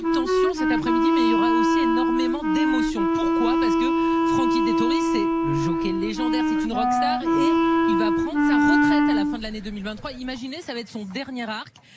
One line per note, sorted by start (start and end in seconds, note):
0.00 0.24 E4
0.24 0.51 F#4
0.53 0.80 D#4
0.83 2.38 E4
2.38 2.92 D#4
2.92 6.13 E4
6.13 6.67 D#4
6.69 7.21 B3
7.21 8.28 E4
8.30 9.37 D4